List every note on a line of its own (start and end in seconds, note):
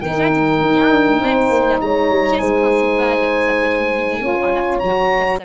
0.00 0.60 D#3
0.00 4.21 D#4
0.00 1.20 A#4
0.00 1.80 G5
0.60 0.90 D#4
0.90 1.20 D4
1.20 1.49 C4
1.20 1.80 C5
1.49 1.79 A#3
1.80 2.09 G#3
1.80 2.40 C#5
1.80 2.38 A#5
2.09 2.39 G3
2.38 4.21 G#3
2.38 4.20 C5
2.38 4.78 G#5
4.21 4.80 C#4
4.21 4.81 F4
4.21 5.38 C#5
4.79 5.38 F#3
4.79 5.38 F#4
4.79 5.38 A#5